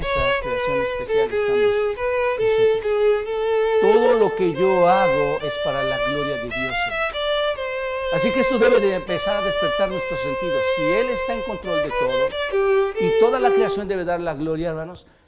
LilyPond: \new Staff \with { instrumentName = "violin" } { \time 4/4 \tempo 4 = 139 cis''4 b'4. a'8 gis'4~ | gis'8 b'4 a'4 gis'4 a'8~ | a'2~ a'8 c''4.~ | c''8 d''2~ d''8 e''8 f''8 |
e''8 d''4 c''2~ c''8~ | c''4 d''2 c''4~ | c''2. d''8 b'8 | c''8 d''8 g'4 a'4 g'4 | }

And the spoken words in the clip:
esa creación especial estamos nosotros. Todo lo que yo hago es para la gloria de Dios, hermano. Así que esto debe de empezar a despertar nuestros sentidos. Si Él está en control de todo y toda la creación debe dar la gloria, hermanos,